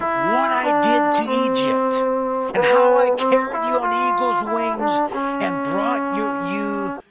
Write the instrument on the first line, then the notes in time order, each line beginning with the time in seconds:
trombone
0.00 E4
0.63 D4
1.25 C4
2.55 B3
3.17 C4
3.52 E4
3.82 F4
4.46 E4
4.78 D4
5.13 C#4